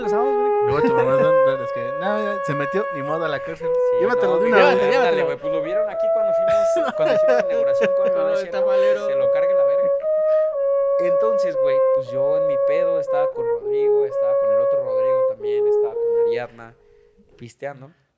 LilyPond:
\new Staff \with { instrumentName = "horn" } { \time 4/4 \tempo 4 = 117 gis'4. ais'8 c''4 cis''4~ | cis''2. b'4~ | b'2~ b'8 cis''8 dis''8 e''8~ | e''4. dis''4 cis''4.~ |
cis''8 c''4 cis''2 dis''8~ | dis''8 cis''2 c''4 cis''8~ | cis''4. c''8 ais'8 gis'4 cis''8~ | cis''4 c''4 gis'4 ais'4 | }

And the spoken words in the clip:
los sábados, güey. Luego tu mamá son de las que, no, se metió, ni modo a la cárcel. Sí, Llévatelo no, de una vez. Llévatelo, llévatelo. güey, pues lo vieron aquí cuando fuimos, cuando hicimos la inauguración con mi mamá. decía, "No, tamalero". se lo cargue la verga. Entonces, güey, pues yo en mi pedo estaba con Rodrigo, estaba con el otro Rodrigo también, estaba con Ariadna, pisteando.